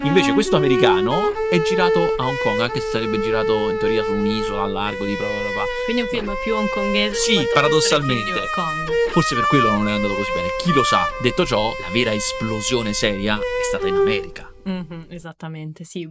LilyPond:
\new Staff \with { instrumentName = "viola" } { \time 4/4 \tempo 4 = 135 cis'4 fis'4. gis'8 a'4~ | a'4 b'4 a'2~ | a'2. b'4~ | b'2 c''2 |
ais'2 dis''2 | ais'8 dis''8 d''4 c''2 | d''4 c''2.~ | c''2 b'4 g'4 | }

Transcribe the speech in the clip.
Invece questo americano è girato a Hong Kong, anche se sarebbe girato in teoria su un'isola a largo di... Quindi un film più hongkongese. Sì, paradossalmente. Forse per quello non è andato così bene. Chi lo sa? Detto ciò, la vera esplosione seria è stata in America. Mhm, esattamente, sì.